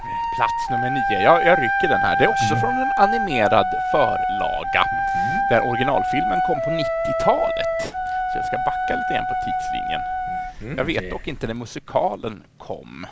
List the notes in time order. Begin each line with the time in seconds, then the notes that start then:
0.00 A#5
0.66 G5
3.28 F#5
4.61 G5
5.92 F#5
6.55 E5
7.91 F#5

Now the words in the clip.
plats nummer nio. Jag, jag rycker den här. Det är också mm. från en animerad förlaga mm. där originalfilmen kom på 90-talet. Så jag ska backa lite grann på tidslinjen. Mm. Jag vet dock inte när musikalen kom.